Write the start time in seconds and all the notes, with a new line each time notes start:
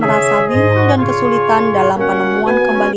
0.00 C#3 G#4 C#5 E5
0.48 G#2 C5 D#5
0.75 F#4
0.97 C#3 F4 G#4 C#5
1.95 A#3 C#4 F#4 F#5
2.44 B3 G#5
2.73 C#4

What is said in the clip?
merasa bingung dan kesulitan dalam penemuan kembali